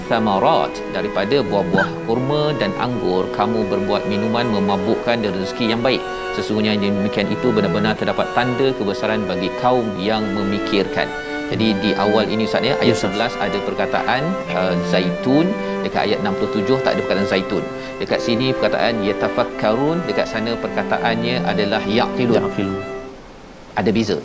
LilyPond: <<
  \new Staff \with { instrumentName = "violin" } { \time 4/4 \tempo 4 = 83 b'2. cis''4 | dis''2.~ dis''8 e''8 | fis''4 dis''4 e''4 fis''4 | dis''2 e''4 fis''4 |
g''4 f''2 e''4 | d''2 e''2~ | e''4 c''4 d''4 e''4~ | e''4 d''2 e''4 | }
  \new Staff \with { instrumentName = "violin" } { \time 4/4 fis'4 gis'2 ais'4 | b'1 | cis''4 b'2 cis''4 | b'2 a'2 |
b'4 c''4 d''4 c''4~ | c''4 b'4 c''2~ | c''4 g'2. | a'2 g'2 | }
  \new Staff \with { instrumentName = "viola" } { \time 4/4 dis'2 e'2 | fis'2 gis'4 fis'4~ | fis'2 gis'4 fis'4~ | fis'2 e'4 d'4~ |
d'4 a'4 g'2 | a'4 g'2.~ | g'4 e'4 d'4 c'4~ | c'2 b4 g4 | }
  \new Staff \with { instrumentName = "cello" } { \time 4/4 b4 gis4 e4 cis4 | b,4 b8 ais8 gis8 ais8 b4 | ais4 b4 e4 ais4 | b2 cis'4 d'4 |
g4 a4 b4 c'4 | f4 g4 c2~ | c4 c'4 b4 c'8 b8 | a8 g8 f4 g4 c4 | }
>>